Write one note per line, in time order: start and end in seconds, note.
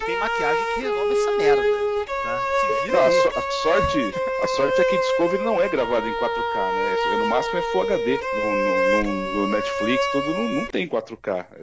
0.00 0.81 A#4
0.83 2.06 G#4
2.07 2.88 C#5
2.88 3.29 C5
3.31 4.12 C#5
4.12 5.75 C5
5.75 8.21 A#4
8.21 9.03 C5
9.04 10.68 C#5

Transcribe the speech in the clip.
tem maquiagem que resolve essa merda tá? Se vira não, aí. A, so, a, sorte, a sorte é que Discovery não é gravado em 4K, né? É, no máximo é Full HD. No, no, no, no Netflix, tudo não, não tem 4K.